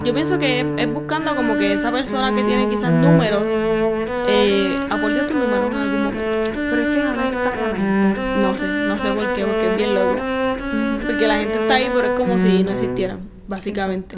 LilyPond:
\new Staff \with { instrumentName = "cello" } { \time 4/4 \tempo 4 = 147 d2. d'4~ | d'4 gis2 e4 | a2 b4 cis'4 | d'4 b4 cis'4 a4 |
d'4. c'8 b8 a8 g4 | c'4 d'4 c'8 b8 a4 | b4 c'4 cis'4 d'4 | a4 b4 fis4 b,4 | }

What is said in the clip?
Yo pienso que es, buscando como que esa persona que tiene quizás números, eh, aporte a tus números en algún momento. Pero es que no necesariamente. No sé, no sé por qué, porque es bien loco. Porque la gente está ahí, pero es como si no existieran, básicamente.